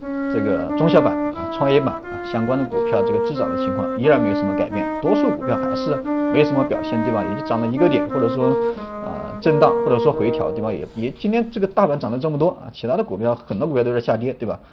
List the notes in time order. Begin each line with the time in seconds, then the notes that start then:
0.00 C#4
0.67 D4
1.33 E4
2.02 F4
2.70 A#3
3.33 C4
4.01 D4
4.70 D#4
5.03 D4
5.39 C4
6.03 D4
6.71 D#4
7.75 D4
8.08 C4
8.38 A#3
8.75 G#3
9.42 A#3
10.10 D#3